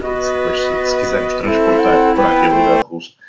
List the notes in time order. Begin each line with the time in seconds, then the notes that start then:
0.00 B3 F#4 B4 D#5
1.42 C4 E4 A4 E5
1.78 F#5
2.15 B3 B4 G5
2.51 A3 C5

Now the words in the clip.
se depois se, se, quisermos transportar para a realidade russa,